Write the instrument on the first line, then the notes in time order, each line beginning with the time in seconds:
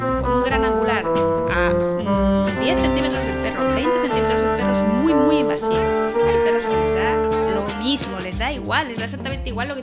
bassoon
0.00 C4
0.23 B3
0.49 A3
1.01 E3
1.53 F3
2.04 G3
2.53 C3
3.55 C4
3.82 B3
4.08 A3
4.59 G3
5.06 D3
5.60 A3
6.12 A#3
6.61 A3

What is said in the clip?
con un gran angular a mmm, 10 centímetros del perro, 20 centímetros del perro es muy, muy invasivo. Perros que les da lo mismo, les da igual, les da exactamente igual lo que